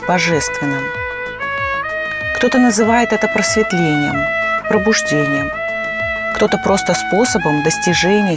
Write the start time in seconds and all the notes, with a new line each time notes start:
0.01 B4
1.38 C#5
1.82 D#5
2.79 E5
3.70 F#5
4.14 E5
4.63 D#5
5.53 E5
6.47 F#5
7.38 G#5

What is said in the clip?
Божественным. Кто-то называет это просветлением, пробуждением, кто-то просто способом достижения